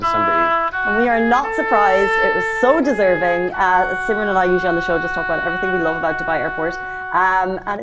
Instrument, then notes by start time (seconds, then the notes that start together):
oboe
0.01 E4
0.71 F#4
1.09 G#4
1.42 A4
2.82 G#4
3.51 F#4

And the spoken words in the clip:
December 8th. And we are not surprised. It was so deserving. Uh, Simran and I usually on the show just talk about everything we love about Dubai Airport, um, and